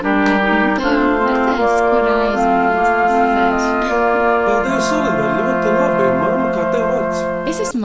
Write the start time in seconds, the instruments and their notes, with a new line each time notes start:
0.00 bassoon G3, clarinet D4, oboe G4, flute A#4
0.41 clarinet D#4
0.78 bassoon A3, clarinet D4, oboe F4, flute C5
1.21 clarinet C4
1.55 bassoon A#3, clarinet A#3, flute D5
2.31 bassoon A3, clarinet C4, flute F5
2.73 clarinet A#3
3.08 clarinet C4
3.50 flute D#5
3.89 clarinet A#3, bassoon A#3, flute D5
4.64 bassoon F3, clarinet A3, flute C5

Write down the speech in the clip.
bet nu te jau redzēs, kur aizvedīs tas ceļš. Paldies, Oliver, ļoti labi. Māma, kā tev vārds? es esmu